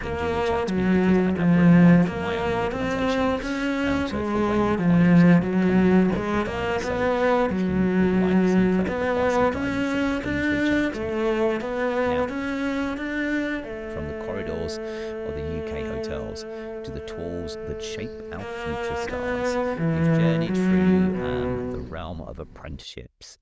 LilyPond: \new Staff \with { instrumentName = "cello" } { \time 4/4 \tempo 4 = 88 ais4 fis4 f4 ais4 | c'4 cis'4 gis4 f4 | fis4 gis8 ais8 b4 fis4~ | fis4 b4 cis'4 d'4 |
a4 b4 cis'4 d'4 | a1~ | a2. ais4 | b4 e4 fis4 b,4 | }